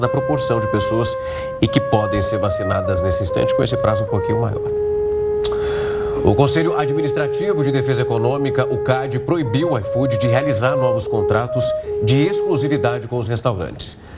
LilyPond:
\new Staff \with { instrumentName = "horn" } { \time 4/4 \tempo 4 = 147 c''1 | cis''2 dis''4 cis''4 | c''4 cis''4 ais'4 gis'4~ | gis'1~ |
gis'1~ | gis'2. ais'8 c''8 | cis''2 c''4 gis'4 | dis''4 gis'2. | }